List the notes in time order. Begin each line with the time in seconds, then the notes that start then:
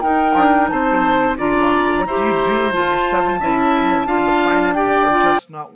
0.00 D#4 A#4 G5
0.35 D4
0.68 C4 C5 A5
1.37 D4 F4 D5 A#5
2.06 E4 G4 C5
2.72 F4 A5
3.39 C#4 E4 E5
4.06 D4 F4 F5
4.74 G4 D5 G5
5.10 F4